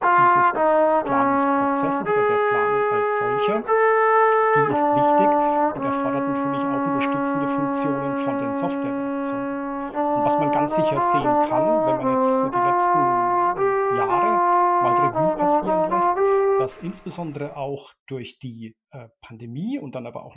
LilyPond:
\new Staff \with { instrumentName = "trombone" } { \time 4/4 \tempo 4 = 115 f'4 dis'4 cis'2 | gis'2. a'4~ | a'4 d'2 cis'4~ | cis'1~ |
cis'2. d'4~ | d'8 dis'8 f'8 d'8 dis'4 c'4 | f'2 g'4 f'4~ | f'4 dis'8 d'8 dis'8 f'8 g'4 | }